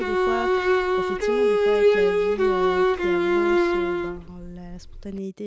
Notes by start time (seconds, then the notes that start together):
0.00 F#4
1.20 G#4
2.38 F#4
2.98 F4